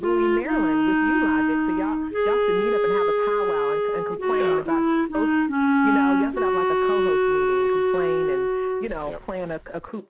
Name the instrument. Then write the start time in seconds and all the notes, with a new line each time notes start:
clarinet
0.00 F4
0.43 D#4
2.11 G#4
4.18 F#4
4.65 E4
5.09 D#4
5.48 C#4
6.33 F#4